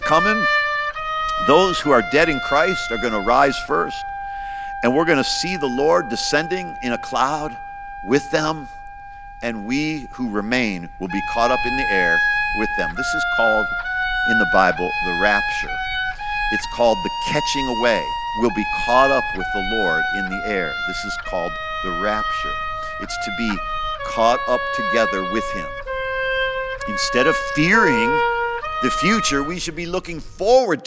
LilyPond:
\new Staff \with { instrumentName = "oboe" } { \time 4/4 \tempo 4 = 65 d''4 dis''4 f''2 | g''1~ | g''1 | gis''2 f''4 fis''4 |
gis''4 fis''8 gis''8 ais''2 | gis''4 fis''4 f''4 dis''4~ | dis''4 f''8 dis''8 cis''2 | c''4 cis''4 ais'4 dis''4 | }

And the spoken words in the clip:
coming, those who are dead in Christ are going to rise first, and we're going to see the Lord descending in a cloud with them, and we who remain will be caught up in the air with them. This is called in the Bible the rapture. It's called the catching away. We'll be caught up with the Lord in the air. This is called the rapture. It's to be caught up together with Him. Instead of fearing the future, we should be looking forward